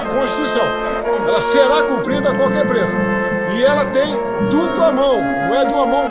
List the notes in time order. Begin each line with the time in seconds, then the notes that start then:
0.00 A3 F4 C5 D#5
1.03 A#3 A#4 C#5
2.03 F3 A4 C5
4.07 A#3 A#4 C#5
4.58 C4
5.08 C#4 G#4 F5
5.63 A#4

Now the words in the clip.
Constituição. Ela será cumprida a qualquer preço. E ela tem dupla mão, não é de uma mão